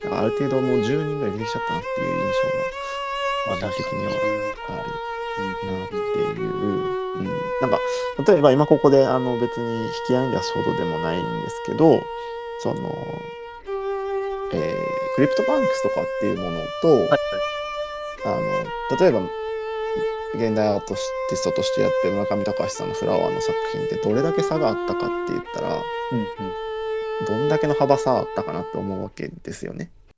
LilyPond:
\new Staff \with { instrumentName = "violin" } { \time 4/4 \tempo 4 = 66 gis'4. ais'8 c''4 cis''4 | c''4 ais'4. gis'8 fis'4 | b'4 ais'2.~ | ais'2. g'4 |
c''2 d''2 | c''8 ais'8 a'2 c''4~ | c''4 a'4. g'8 f'4 | ais'4 a'2. | }